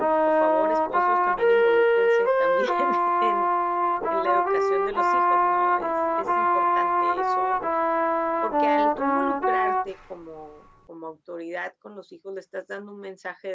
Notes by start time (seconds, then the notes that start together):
0.00 D#4
0.93 F4
1.38 A#4
2.26 C5
2.67 F4
4.04 E4
4.25 F4
4.46 G4
4.95 F4
5.81 E4
6.27 F4
7.16 F#4
7.62 E4
8.51 D4
8.97 C#4
9.42 F#4